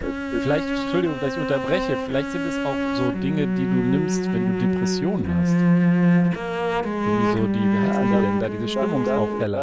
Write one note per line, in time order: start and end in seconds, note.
0.01 1.04 C#4
1.04 2.10 C4
2.11 3.13 C#4
3.13 5.23 F#3
5.26 6.32 F3
6.34 6.84 A#3
6.84 7.36 G#3
7.37 8.43 G3
8.44 9.47 G#3